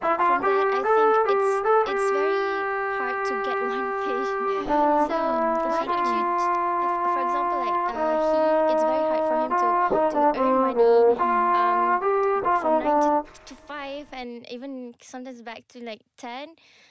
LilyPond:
\new Staff \with { instrumentName = "trombone" } { \time 4/4 \tempo 4 = 145 e'8 f'8 g'4 a'4 g'4 | a'8 g'2.~ g'8~ | g'2.~ g'16 d'8.~ | d'16 e'2 f'4.~ f'16~ |
f'2.~ f'16 dis'8.~ | dis'2. f'4 | dis'8 d'8 c'4 ais4 f'4~ | f'4 g'4 f'8 dis'8 d'4 | }